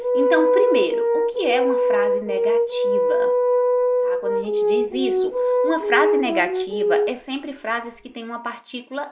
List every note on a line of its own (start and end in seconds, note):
0.00 0.89 B4
0.89 1.33 A#4
1.34 2.23 B4
2.25 2.68 A#4
2.68 4.23 B4
4.23 4.44 A#4
4.44 4.88 G#4
4.90 5.31 F#4
5.31 5.76 B4
5.79 6.24 G#4
6.24 6.45 E4
6.45 6.67 F#4
6.69 7.13 G#4